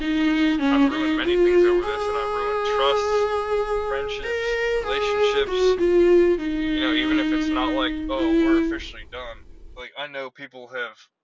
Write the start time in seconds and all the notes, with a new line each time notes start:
0.00 D#4
0.59 C#4
0.91 D#4
1.25 F4
1.82 G#4
4.23 A#4
4.83 G#4
5.47 F#4
5.78 F4
6.38 D#4
8.17 E4